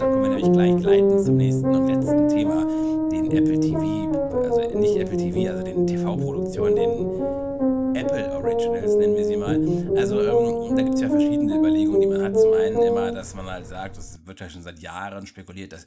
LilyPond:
\new Staff \with { instrumentName = "tuba" } { \time 4/4 \tempo 4 = 146 c'4 f4 g4 c4 | c'4 d'4 dis'2 | dis4 dis'4 cis'8 b8 ais8 gis8 | fis8 f8 fis4 f4 cis8 fis8 |
gis8 ais8 fis8 cis'4 c'4 cis'8~ | cis'8 ais4 gis4. dis8 f8 | g8 gis8 ais4 c'4 d'4 | dis'4 g4 a4 ais4 | }